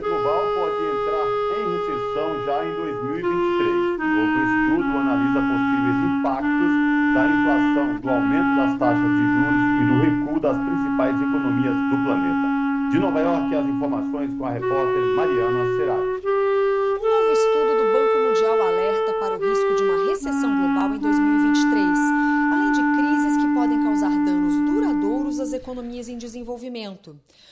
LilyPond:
\new Staff \with { instrumentName = "clarinet" } { \time 4/4 \tempo 4 = 75 gis'1 | f'4 dis'4 cis'2 | d'2 cis'4 d'4~ | d'4 cis'2.~ |
cis'2~ cis'16 fis'4.~ fis'16~ | fis'16 g'4 a'2~ a'8.~ | a'16 g'4 cis'4 d'4.~ d'16~ | d'1 | }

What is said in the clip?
global pode entrar em recessão já em 2023. Novo estudo analisa possíveis impactos da inflação, do aumento das taxas de juros e do recuo das principais economias do planeta. De Nova York, as informações com a repórter Mariana Serati. Um novo estudo do Banco Mundial alerta para o risco de uma recessão global em 2023, além de crises que podem causar danos duradouros às economias em desenvolvimento.